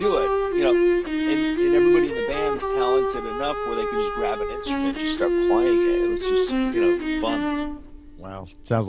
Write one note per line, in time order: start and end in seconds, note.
0.00 0.51 G4
0.51 1.03 F4
1.06 1.56 D#4
1.56 2.08 F4
2.09 2.33 A#4
2.33 2.58 G#4
2.61 3.12 G4
3.12 4.66 G#4
4.66 4.92 C#4
4.95 5.17 D#4
5.17 6.20 F4
6.21 6.47 F#4
6.48 6.73 C4
6.73 6.99 F4
6.99 7.25 D#4
7.26 7.78 D4